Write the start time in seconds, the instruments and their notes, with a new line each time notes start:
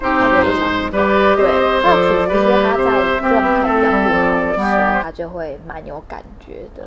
0.00 bassoon C4, clarinet D#4, oboe G4, flute C5
0.45 bassoon G#3, oboe C5
0.91 bassoon G3, clarinet G4, oboe B4, flute D5
1.35 bassoon C4, oboe C5, flute D#5
1.82 bassoon F3, clarinet A4, flute D5
2.28 bassoon G3, clarinet G4, oboe B4
2.73 bassoon C3, oboe C5, flute E5
3.19 clarinet C4, bassoon C4, oboe G4
3.42 bassoon B3
3.65 bassoon A3, oboe A4
3.90 bassoon G3
4.11 bassoon F3, flute D5
4.56 bassoon G3, clarinet B3, oboe G4
4.93 flute C5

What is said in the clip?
他比较常遇到。对他的体质是说他在状态比较不好的时候，他就会蛮有感觉的。